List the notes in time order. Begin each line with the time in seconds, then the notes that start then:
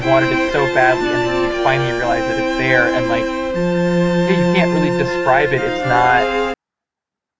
0.00 E4 C5 G5
0.21 C4
0.50 F4 A5
0.76 E4
1.00 D4 D5
1.25 C4
1.51 A#3 G5
2.01 C4 E4 C5
3.54 F3 F4 A5
5.05 F4
5.56 D#4 F5
5.80 D4 G4
6.03 C4 G#4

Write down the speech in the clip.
wanted it so badly, and then you finally realize that it's there. And like, yeah, you can't really describe it. It's not.